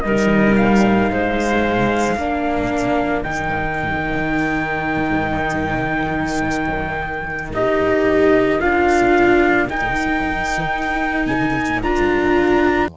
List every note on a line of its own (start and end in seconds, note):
0.00 1.10 G3
0.00 2.18 D#4
0.00 1.11 A#4
0.00 0.54 D#5
0.56 3.23 F5
1.10 2.16 G#3
1.10 2.15 C5
2.15 3.23 A#3
2.15 3.23 D4
2.15 12.87 A#4
3.23 7.52 D#3
3.23 7.52 D#4
3.23 7.51 G5
7.52 8.60 D#4
7.52 8.59 G4
7.52 8.60 D#5
8.59 9.68 D4
8.59 9.67 F4
8.59 9.67 F5
9.69 11.82 D#4
9.69 11.83 D#4
9.69 11.26 G5
11.26 11.80 G#5
11.82 12.88 D4
11.82 12.88 F4
11.82 12.88 A#5